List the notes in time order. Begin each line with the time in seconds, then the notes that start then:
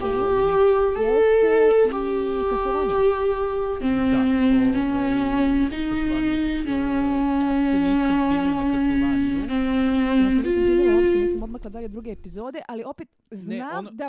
0.00 G4
0.95 A4
1.91 G4
3.81 C4
4.73 C#4
5.71 D#4
6.65 C#4
9.48 C4
10.44 F4